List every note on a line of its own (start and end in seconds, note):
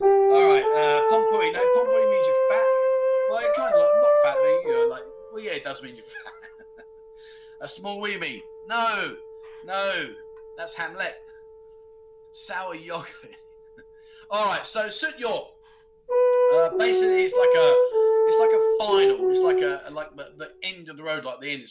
0.00 0.62 G4
0.62 1.55 A4
1.56 1.85 B4
1.85 3.40 C5
3.41 3.56 D5
3.56 3.71 E5
3.71 4.32 D5
4.32 4.63 C5
4.65 4.95 A#4
4.95 16.08 A4
16.08 16.70 B4
16.72 17.32 F#4
17.32 17.91 B4
17.91 18.84 A4
18.88 19.18 G4
19.18 19.80 F#4